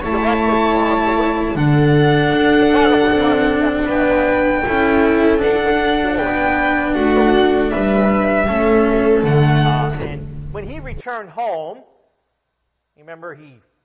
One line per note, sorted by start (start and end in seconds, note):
0.00 1.55 A3
0.00 1.55 E4
0.00 1.54 C#5
0.00 1.57 A5
1.55 2.32 D3
1.55 4.63 D4
1.55 3.85 A4
1.55 3.87 F#5
2.32 3.09 D4
3.11 3.86 C4
3.85 4.63 B3
3.85 4.62 B4
3.85 5.41 G5
4.65 5.42 C#4
4.65 5.37 E4
4.65 6.18 A4
5.37 8.45 D4
5.37 6.18 D4
5.37 6.18 F#5
6.18 6.95 B3
6.18 6.94 B4
6.18 6.94 G5
6.94 7.72 A3
6.94 7.71 F#4
6.94 7.70 F#5
7.70 8.47 G3
7.70 8.47 B4
7.70 9.23 E5
8.47 9.23 A3
8.47 9.24 C#4
8.47 10.01 A4
9.23 10.00 D3
9.23 10.01 A3
9.23 10.00 F#5